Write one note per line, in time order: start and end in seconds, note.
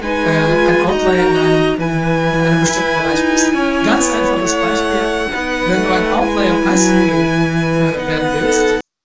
0.00 0.88 G#3
0.00 0.47 D#4
0.00 0.87 B4
0.00 0.90 G#5
0.47 0.87 F4
0.87 1.78 D#4
0.87 1.75 F#4
0.87 1.09 D#5
0.87 1.79 A#5
1.13 1.33 A#4
1.33 1.77 D#5
1.78 2.66 E3
1.78 5.31 E4
1.78 3.53 B4
1.78 4.43 G#5
2.67 3.11 E4
3.11 3.53 D#4
3.53 3.97 C#4
3.53 5.30 C#5
3.97 4.39 B3
4.39 5.27 A3
4.39 6.20 F#5
5.32 5.74 B3
5.32 6.19 D#4
5.32 8.41 B4
5.74 6.18 A3
6.19 6.63 G#3
6.19 7.95 E4
6.19 7.97 G#5
6.64 7.08 F#3
7.08 7.93 E3
7.93 8.81 B3
7.93 8.81 D#4
7.93 8.81 F#5
8.42 8.81 A4